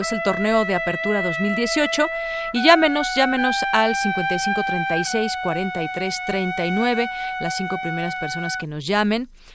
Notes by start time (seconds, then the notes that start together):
0.00 E5
2.54 F#5
3.37 G5
5.04 F#5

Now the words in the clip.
Es el torneo de apertura 2018 y llámenos, llámenos al 5536 4339. Las cinco primeras personas que nos llamen